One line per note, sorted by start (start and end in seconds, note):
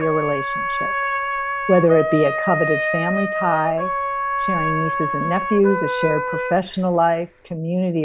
0.00 1.87 C#5
1.88 3.75 D#5
3.77 5.63 C#5
5.63 6.57 B4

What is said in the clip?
your relationship, whether it be a coveted family tie, sharing nieces and nephews, a shared professional life, community